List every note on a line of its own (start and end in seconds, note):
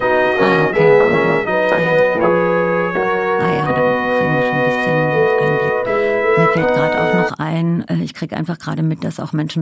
0.00 0.35 B3
0.00 0.37 D#4
0.00 0.71 F#4
0.00 0.73 D#5
0.35 0.71 A#3
0.35 0.73 C#4
0.71 1.45 G#3
0.71 1.11 B3
0.71 1.08 G#4
0.71 1.46 E5
1.09 1.44 C#4
1.09 1.46 A#4
1.44 2.19 F#3
1.44 1.81 D#4
1.44 2.95 B4
1.44 2.19 D#5
1.83 2.20 B3
2.20 2.93 F3
2.20 2.94 G#4
2.20 3.65 C#5
2.93 3.66 F#3
2.93 5.85 F#4
2.93 3.64 A#4
3.64 5.11 B3
3.64 6.93 B4
3.64 5.84 D#5
5.11 5.84 A3
5.85 6.22 G#3
5.85 6.58 E4
5.85 6.57 E5
6.22 6.59 A3
6.57 7.30 B3
6.57 7.30 D#4
6.57 7.30 F#5
6.94 7.30 A4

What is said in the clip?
bekommen ah, okay. haben, aber mhm. ich weiß ah, ja. nicht genau. Ja. Ah ja, da kriegen wir schon ein bisschen Einblick. Mir fällt gerade auch noch ein, äh, ich kriege einfach gerade mit, dass auch Menschen